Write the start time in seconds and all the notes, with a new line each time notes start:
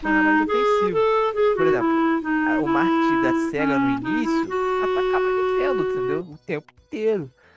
0.02 D#4
0.46 G#4
0.91 A4
1.34 G#4
1.55 F#4
1.77 E4
2.21 D#4
2.63 E4
3.55 C#4
4.01 D#4
4.22 E4
4.47 F#4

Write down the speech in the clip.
tornar mais ofensivo. Por exemplo, o marketing da SEGA no início atacava a Nintendo, entendeu? O tempo inteiro.